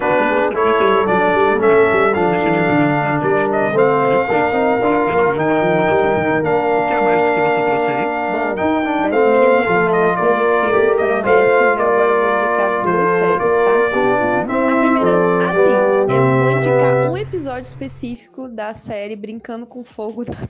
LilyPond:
<<
  \new Staff \with { instrumentName = "trumpet" } { \time 4/4 \tempo 4 = 112 b'4 cis''4 d''4 e''4 | f''2 d''8 dis''8 f''4~ | f''2 g''2 | f''1 |
g''4 f''4. dis''8 d''4~ | d''8 dis''8 f''4 d''2 | c''4 d''2 e''4 | d''2 e''2 | }
  \new Staff \with { instrumentName = "horn" } { \time 4/4 fis'8 gis'8 a'2.~ | a'2 ais'4 c''4 | ais'1~ | ais'1~ |
ais'4 c''4 a'4 ais'4~ | ais'4 c''4 ais'2 | a'4 ais'4 g'8 f'8 e'4 | a'4 g'2. | }
  \new Staff \with { instrumentName = "trombone" } { \time 4/4 d'4 e'4 d'4 cis'4 | d'2. c'4 | d'8 dis'8 f'4 dis'2 | d'1 |
dis'8 d'8 c'4 f'2 | g'4 f'2.~ | f'2 d'4 c'4~ | c'4 b4 c'4 b4 | }
  \new Staff \with { instrumentName = "tuba" } { \time 4/4 b4 a8 g8 fis8 g8 a8 g8 | f8 e8 d4 g4 a4 | ais8 c'8 d'8 ais8 dis8 f8 g8 dis8 | ais1 |
dis'4 a4 f4 ais4 | a8 g8 a4 ais2 | f4 ais4 b4 c'4 | f4 g4 c2 | }
>>